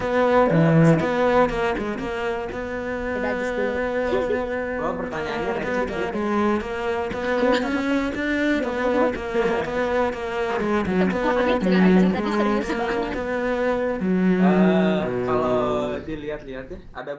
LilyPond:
\new Staff \with { instrumentName = "cello" } { \time 4/4 \tempo 4 = 120 b4 e4 b4 ais8 gis8 | ais4 b2.~ | b2~ b16 ais4 b8 ais16~ | ais16 gis4 ais4 b4 cis'8.~ |
cis'16 d'4 b4 ais4 b8.~ | b16 ais4 gis8 fis8 b4 fis8.~ | fis16 gis4 ais4 b4.~ b16 | fis2 b,2 | }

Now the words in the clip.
Terus, Fit, Bil. in... Just dulu. Gue pertanyaannya receh. Iya, gak apa-apa. Gak apa-apa. Kita butuh kerecehan dari tadi serius banget. Eh, kalau dilihat-lihat ya, ada